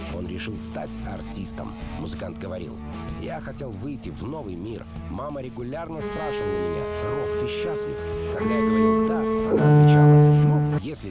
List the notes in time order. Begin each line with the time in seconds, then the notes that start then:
0.00 A3
5.99 G#3
8.40 A3
9.58 D3